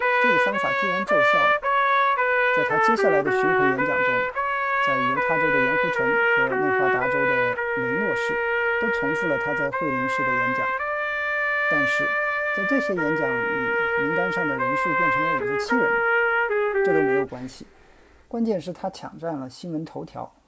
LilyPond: \new Staff \with { instrumentName = "trumpet" } { \time 4/4 \tempo 4 = 111 b'4 cis''4 d''4 cis''4 | b'4 a'8 g'8 fis'4 b'4 | cis''4. b'4. ais'4 | fis'4 b'4 ais'2~ |
ais'2 c''2 | d''1 | ais'2. c''4~ | c''8 gis'8 ais'4. gis'8 g'4 | }